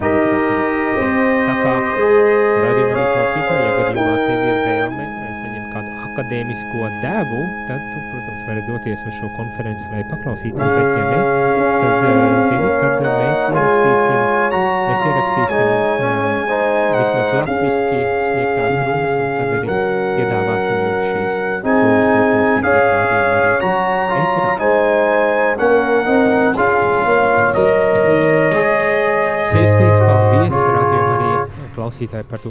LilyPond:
<<
  \new Staff \with { instrumentName = "trumpet" } { \time 4/4 \tempo 4 = 61 dis''2. f''4 | g''4 gis''2.~ | gis''2~ gis''8. f''4~ f''16~ | f''4~ f''16 fis''8 gis''4 ais''4 gis''16~ |
gis''4~ gis''16 fis''8 f''2~ f''16 | fis''2 gis''4 f''4 | ais''4 gis''4 fis''4 f''4 | dis''2. cis''4 | }
  \new Staff \with { instrumentName = "horn" } { \time 4/4 ais'4 c''2 cis''8 c''8 | ais'4 c''2.~ | c''2~ c''8. gis'4~ gis'16~ | gis'8. cis''2.~ cis''16~ |
cis''8. c''4 gis'2~ gis'16 | ais'2 gis'4 cis''4~ | cis''4 c''4 ais'4 gis'8 cis''8~ | cis''2 c''4 gis'4 | }
  \new Staff \with { instrumentName = "trombone" } { \time 4/4 g'2 gis'2 | dis'1~ | dis'2~ dis'8. cis'4~ cis'16~ | cis'4~ cis'16 dis'8 f'4 fis'8 f'8 dis'16~ |
dis'16 cis'8 dis'4 cis'2~ cis'16~ | cis'2 dis'4 gis'4 | fis'8 f'8 dis'4 cis'8 dis'8 f'4 | ais'4 gis'4. fis'8 f'4 | }
  \new Staff \with { instrumentName = "tuba" } { \time 4/4 dis'4 c'4 gis4 cis'4 | dis'4 gis2.~ | gis2~ gis8. cis4 cis'16~ | cis'16 c'8 ais4 gis4 fis4 gis16~ |
gis4.~ gis16 cis'4~ cis'16 cis4 | fis2 c'4 cis'4 | fis4 gis4 ais8 c'8 cis'8 ais8 | fis8 dis8 gis4 gis,4 cis4 | }
>>